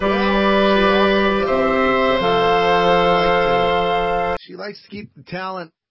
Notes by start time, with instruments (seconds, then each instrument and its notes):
0.00 bassoon G3, clarinet G4, oboe B4, flute D5
1.46 bassoon C4, oboe C5, flute E5
2.20 bassoon F3, clarinet A4, flute F5